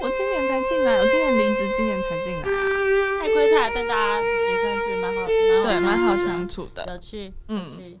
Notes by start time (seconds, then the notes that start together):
0.00 C5
2.43 G4
3.24 A4
3.66 A#4
5.26 A4
5.69 F4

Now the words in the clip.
我今年才进来，我今年离职，今年才进来啊。菜归菜，但大家也算是蛮好蛮好对，蛮好相相处的。有趣，有嗯趣。